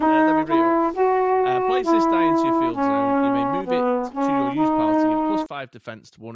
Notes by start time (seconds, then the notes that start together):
0.00 D#4
0.47 E4
0.93 F#4
1.82 E4
2.72 C#4
3.64 B3
4.12 C#4
4.54 D#4